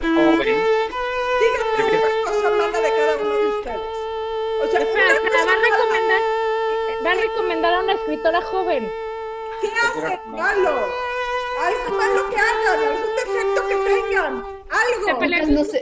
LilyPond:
\new Staff \with { instrumentName = "violin" } { \time 4/4 \tempo 4 = 131 e'4 a'4 b'4. a'8~ | a'4 gis'4 a'4 gis'4 | a'1~ | a'1~ |
a'1~ | a'2. b'4~ | b'2 g'4 a'4~ | a'4 g'2. | }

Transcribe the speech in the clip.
joven. Díganme una cosa mala de cada uno de ustedes. O sea, espera, espera, va a recomendar, va a recomendar a una escritora joven. ¿Qué hacen malo? Algo malo que hagan, algún defecto que tengan. Algo. Lucas no, se,